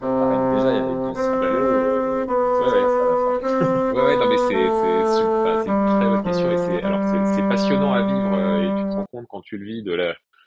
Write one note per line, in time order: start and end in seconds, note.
0.00 1.13 C3
1.14 2.26 C4
2.26 3.40 B3
3.41 3.95 C4
3.95 4.51 B3
4.51 5.64 A3
5.66 6.22 G3
6.23 6.80 F3
6.81 9.06 G3